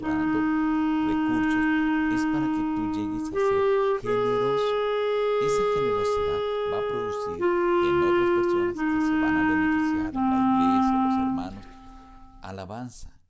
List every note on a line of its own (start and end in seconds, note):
0.00 3.32 D#4
3.32 3.99 G4
4.03 7.39 G#4
7.39 8.73 F4
8.74 10.09 D#4
10.12 11.46 C4